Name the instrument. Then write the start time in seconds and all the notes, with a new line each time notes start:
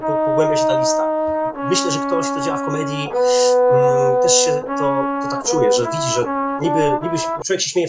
trombone
0.00 D#4
1.54 C#4
3.12 B3
4.66 C#4
5.45 B3
5.82 E4
6.23 C#4
6.62 D4
7.00 E4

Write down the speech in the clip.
pogłębia się ta lista. I myślę, że ktoś, kto działa w komedii, mm, też się to, to tak czuje, że widzi, że niby, niby człowiek się śmieje